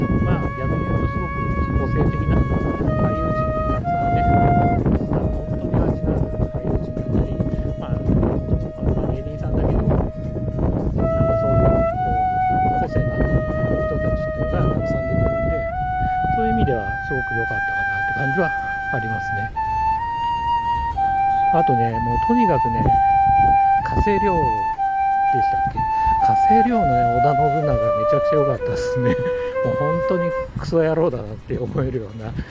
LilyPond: \new Staff \with { instrumentName = "flute" } { \time 4/4 \tempo 4 = 63 cis''2. dis''4 | f''4 dis''2.~ | dis''2.~ dis''8 e''8~ | e''8 fis''4 dis''2 e''8~ |
e''8 fis''4 g''2~ g''8~ | g''8 a''8 ais''4 g''4 a''4 | g''4 a''4 g''4 a''8 g''8 | f''4 d''4 b'4 c''4 | }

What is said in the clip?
まあ逆に言うとすごく個性的なそういう意味ではすごく良かったかなって感じはありますね。あとね、もうとにかくね、火星量でしたっけ？火星量のね、織田信長めちゃくちゃ良かったですね。もう本当にクソ野郎だなって思えるような、